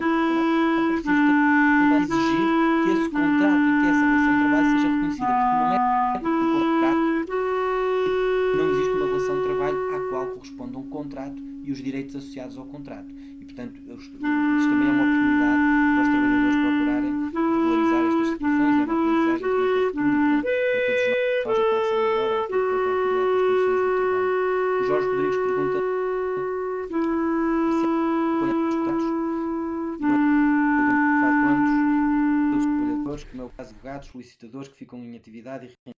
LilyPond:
\new Staff \with { instrumentName = "clarinet" } { \time 4/4 \tempo 4 = 58 e'4 d'4 e'4 d'4~ | d'4 b4 e'4 fis'4~ | fis'2 cis'2~ | cis'4.~ cis'16 d'2~ d'16~ |
d'8. e'4 d'8 e'8 fis'8 d'8 b'16~ | b'8. a'4 fis'2~ fis'16~ | fis'2 e'2~ | e'4 d'2. | }